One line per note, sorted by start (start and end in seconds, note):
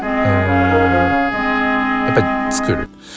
0.00 0.44 G#3
0.00 0.46 C4
0.00 2.86 G#4
0.00 0.46 D#5
0.44 0.66 C#3
0.44 1.33 C#4
0.44 1.31 F5
0.69 0.89 D#3
0.89 1.08 F3
1.08 1.30 C#3
1.31 2.86 G#3
1.31 2.86 C4
1.31 2.85 D#5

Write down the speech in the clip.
うんやっぱり作る